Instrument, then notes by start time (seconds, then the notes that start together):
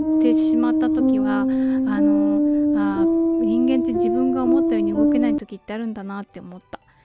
tuba
0.00 D#4
0.98 C4
1.94 D4
2.95 E4
3.94 F4
4.44 E4
4.94 D4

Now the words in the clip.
てしまった時はあのあ人間って自分が思ったように動けない時ってあるんだなって思った。